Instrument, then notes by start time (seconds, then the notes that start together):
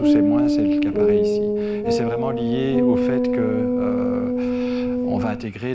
tuba
0.00 D4
0.93 G#3
1.84 A#3
2.72 B3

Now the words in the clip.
ou c'est moins celle qui apparaît ici. Et c'est vraiment lié au fait que euh, on va intégrer